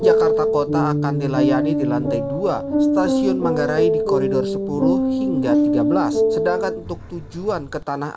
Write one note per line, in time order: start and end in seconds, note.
0.00 0.67 A3
0.67 1.33 D3
1.33 2.01 D4
2.04 2.71 C#4
2.71 3.05 D4
3.05 3.39 C4
3.41 3.75 B3
3.75 4.05 A3
4.05 4.74 G3
4.79 5.46 C4
5.46 6.13 D4
6.13 6.81 A3